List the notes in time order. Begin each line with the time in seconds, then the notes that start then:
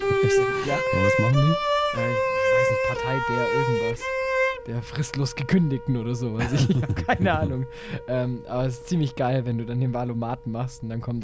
0.00 G4
0.67 C5
1.33 D5
1.96 C5
2.94 A#4
4.00 C5
4.57 A#4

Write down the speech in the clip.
Echt? ja. Aber was machen die? Äh, ich weiß nicht, Partei der irgendwas. Der fristlos gekündigten oder sowas. Ich habe keine Ahnung. Ähm, aber es ist ziemlich geil, wenn du dann den Valomaten machst und dann kommt